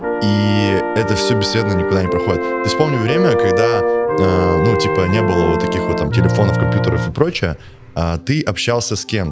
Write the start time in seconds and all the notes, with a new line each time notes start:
0.00 A#3 D4 F4 A#4
1.03 G3 G4
2.03 A3 C4 F4 C5
3.04 A#3 D5
4.08 D#3 G4 C5
5.07 F3 A3 F4
5.59 D#4
6.08 A#2 F3 D4 A#4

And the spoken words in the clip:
и это все бесследно никуда не проходит. Ты вспомни время, когда, э, ну, типа, не было вот таких вот там телефонов, компьютеров и прочее, а ты общался с кем?